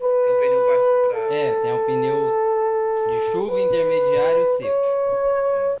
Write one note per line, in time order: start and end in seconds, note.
0.00 1.13 B4
1.13 3.44 A4
3.48 4.62 B4
4.62 5.77 C#5